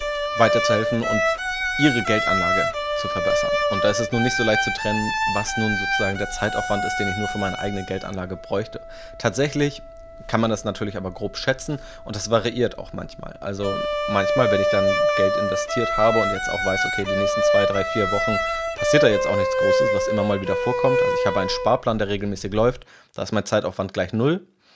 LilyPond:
\new Staff \with { instrumentName = "violin" } { \time 4/4 \tempo 4 = 88 d''4. e''8 fis''4 e''4 | d''2 g''4 a''4 | g''4 fis''2. | e''1~ |
e''1 | d''2. e''4 | fis''4 d''4 e''4. d''8 | c''2 b'2 | }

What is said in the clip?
weiterzuhelfen und ihre Geldanlage zu verbessern. Und da ist es nun nicht so leicht zu trennen, was nun sozusagen der Zeitaufwand ist, den ich nur für meine eigene Geldanlage bräuchte. Tatsächlich kann man das natürlich aber grob schätzen und das variiert auch manchmal. Also manchmal, wenn ich dann Geld investiert habe und jetzt auch weiß, okay, die nächsten zwei, drei, vier Wochen passiert da jetzt auch nichts Großes, was immer mal wieder vorkommt. Also ich habe einen Sparplan, der regelmäßig läuft, da ist mein Zeitaufwand gleich null.